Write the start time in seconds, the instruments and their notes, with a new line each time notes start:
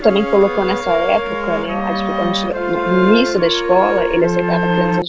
0.00 cello C#4, clarinet G#4, flute C#5, oboe F5
0.42 cello B3
0.83 cello A#3, clarinet A#4
1.27 cello G#3
1.66 cello G3, clarinet A#3, oboe D#5
2.51 cello A3, clarinet F4, flute C5, oboe F5
3.35 cello A#3, flute A#4, oboe C#5
4.21 cello F3, flute A4, oboe C5
4.63 clarinet D#4